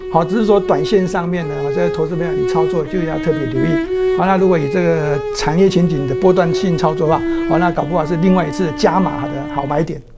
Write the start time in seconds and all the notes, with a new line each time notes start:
0.00 F#4
1.39 G#4
2.12 F#4
2.85 D#4
3.54 E4
3.85 F#4
4.23 G#4
5.67 F#4
7.05 E4
7.76 D4